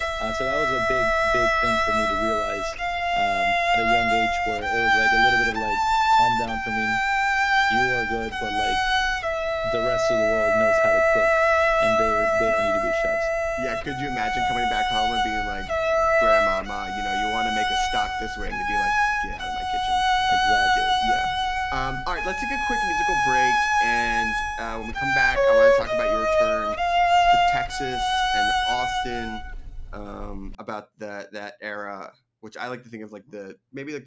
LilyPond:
\new Staff \with { instrumentName = "violin" } { \time 4/4 \tempo 4 = 65 e''2. f''4~ | f''4 g''4 a''4 g''4~ | g''4 fis''4 e''2~ | e''2. fis''4~ |
fis''4 e''4 fis''2 | gis''4 fis''2. | gis''2. g''8 cis''8 | dis''4 f''4 fis''2 | }